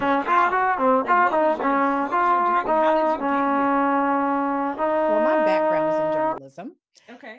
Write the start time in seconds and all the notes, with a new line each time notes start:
0.00 C#4
0.26 F4
0.51 F#4
0.78 C4
1.07 F4
1.31 D#4
1.62 C#4
2.11 F4
2.66 D#4
3.19 C#4
4.77 D#4